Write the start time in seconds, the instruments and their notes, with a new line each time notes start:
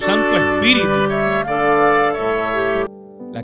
0.00 bassoon D4, clarinet F#4, oboe A4, flute D5
0.70 bassoon G3, clarinet G4, oboe B4
1.08 oboe C#5, flute E5
1.43 bassoon D3, clarinet A4, oboe D5, flute F5
2.13 bassoon A2, oboe C#5, flute E5
2.53 clarinet G4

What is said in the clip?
Santo Espíritu. La